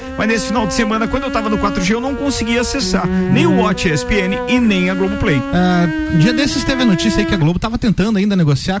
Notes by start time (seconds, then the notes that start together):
0.00 C4
0.94 C#4
1.87 A#3
2.80 F#3
3.72 B3
4.66 C#4
5.57 D#4
6.48 E4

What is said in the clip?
Mas nesse final de semana, quando eu tava no 4G, eu não conseguia acessar nem o Watch ESPN e nem a Globoplay. Ah, dia desses teve a notícia aí que a Globo tava tentando ainda negociar.